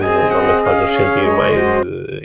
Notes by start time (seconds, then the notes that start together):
0.00 C4 G#4 D#5 G#5
0.30 F#5
0.65 C#4 F5
0.94 C#5
1.22 G#3 D#5
1.54 F#4 C5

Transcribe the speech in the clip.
normalmente faz-nos sentir mais uh,